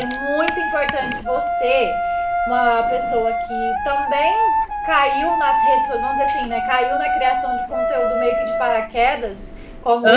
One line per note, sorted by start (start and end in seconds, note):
0.00 1.20 G#5
1.24 3.48 F5
3.48 3.76 F#5
3.76 4.05 G#5
4.05 4.65 A5
4.69 5.28 G#5
5.28 5.85 A5
5.85 6.45 G#5
6.48 7.68 F#5
7.70 8.90 E5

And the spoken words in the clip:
é muito importante você, uma pessoa que também caiu nas redes sociais, vamos dizer assim, né? Caiu na criação de conteúdo meio que de paraquedas, como uhum.